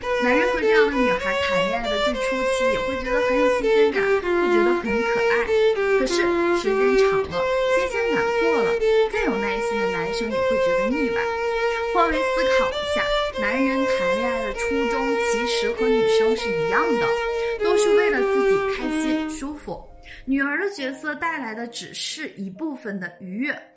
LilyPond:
\new Staff \with { instrumentName = "violin" } { \time 4/4 \tempo 4 = 99 b'4 a'8 b'8 cis''4 d''8 c''8~ | c''4 b'4 a'8 g'8 f'4 | ais'4 a'8 g'8 f'4 g'4 | c''4 ais'4. a'8 ais'4~ |
ais'4 c''4 ais'2 | c''4 d''4 c''2 | ais'2 a'4 ais'4~ | ais'4 gis'4 g'4 dis'4 | }